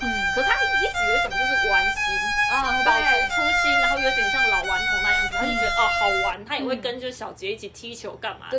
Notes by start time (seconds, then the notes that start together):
0.00 G5
0.93 F5
1.30 G5
1.95 G#5
2.64 G5
3.29 F5
3.96 G5
4.63 F#5
5.31 F5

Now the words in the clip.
嗯可是他一直有一种就是玩心，啊，保持对，初心，然后有点像老顽童那样子，他就觉得、哦好玩，他也会跟就是小杰一起踢球干嘛的。